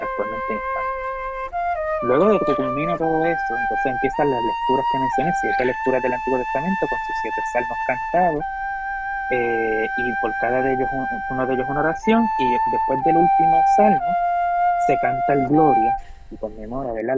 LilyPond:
\new Staff \with { instrumentName = "flute" } { \time 4/4 \tempo 4 = 120 c''2. f''8 dis''8 | d''2 g''2~ | g''16 ais''2 g''4 a''8.~ | a''1~ |
a''8. g''2.~ g''16~ | g''1 | a''2 g''2 | f''2. g''4 | }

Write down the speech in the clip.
Actualmente en español. Luego de que culmina todo eso, entonces empiezan las lecturas que mencioné, siete lecturas del Antiguo Testamento con sus siete salmos cantados, eh, y por cada de ellos, un- uno de ellos una oración, y después del último salmo se canta el Gloria y conmemora, ¿verdad?